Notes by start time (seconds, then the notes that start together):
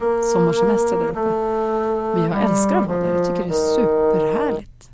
0.00 A#3
1.14 A3
2.31 G3
2.87 F3
3.48 D#3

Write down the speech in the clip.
sommarsemestrar där uppe. Men jag älskar att vara där. Jag tycker det är superhärligt.